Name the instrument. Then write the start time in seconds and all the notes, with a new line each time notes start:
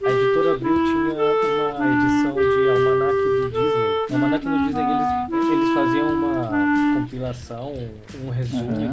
clarinet
0.00 G4
0.60 E4
1.14 A4
1.76 D4
2.33 G4
3.51 A4
4.09 D4
4.41 C#4
4.70 B3
5.28 E4
6.48 D4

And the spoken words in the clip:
A editora Abril tinha uma edição de almanac do Disney. O almanac do Disney eles, eles faziam uma compilação, um resumo uhum.